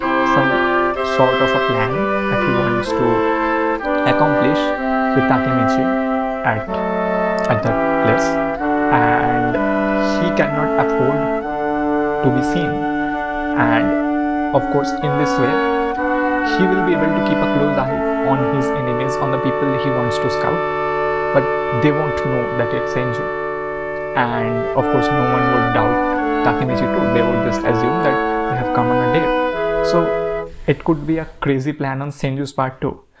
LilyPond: <<
  \new Staff \with { instrumentName = "flute" } { \time 4/4 \tempo 4 = 63 c''8 d''8 e''4 d''4 c''4 | d''4 e''2 dis''4 | e''4 fis''4 e''2 | fis''2~ fis''16 e''8 fis''4~ fis''16~ |
fis''4.~ fis''16 e''4. d''8.~ | d''1~ | d''4. e''8 fis''2 | e''4 fis''2 e''4 | }
  \new Staff \with { instrumentName = "oboe" } { \time 4/4 g'4 c''4 b'4 a'4 | g'2. a'4 | g'4 fis'4 b'4 a'4~ | a'2.~ a'8. cis''16~ |
cis''8. fis'4 b'4 a'4~ a'16~ | a'1~ | a'2 d''4. cis''8 | b'4 cis''4 b'2 | }
  \new Staff \with { instrumentName = "clarinet" } { \time 4/4 e'8 f'8 g'4. f'8 e'4 | d'4 c'2 a4 | cis'4 d'2 cis'4 | d'2.~ d'8. cis'16~ |
cis'8. d'2 cis'4 fis'16~ | fis'1~ | fis'4. g'8 a'4 d'4 | e'2 dis'4 gis'4 | }
  \new Staff \with { instrumentName = "bassoon" } { \time 4/4 c4 c'4 g4 a4 | b4 c'2 fis4 | e4 d4 g4 a4 | d4.~ d16 d'4. cis'8 b16~ |
b16 ais8 b8 a8 g4 a4 d16~ | d1~ | d2 d'8 cis'8 b8 a8 | g4 a4 b4 e4 | }
>>